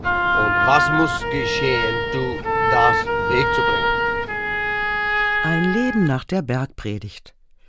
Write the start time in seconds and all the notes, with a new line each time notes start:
0.03 F4
1.20 A#4
2.44 A4
3.05 A#4
4.27 G#4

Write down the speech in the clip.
und was muss geschehen, um das Weg zu bringen. Ein Leben nach der Bergpredigt.